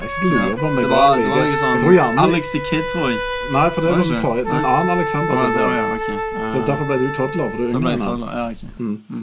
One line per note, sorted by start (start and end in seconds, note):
0.00 0.56 C#5
0.56 1.11 B4
1.11 2.22 A4
2.23 4.44 B4
4.44 7.77 A4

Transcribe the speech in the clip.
Jeg sitter og lurer på om jeg det, var, det var noe sånn gjerne, Alex the Kid, tror jeg. Nei, for det Var var det den forrige. Det er en annen Alexander. Ah, det var, ja, okay. Uh, Så derfor ble du Toddler, for du er yngre enn Ja, okay. Mm.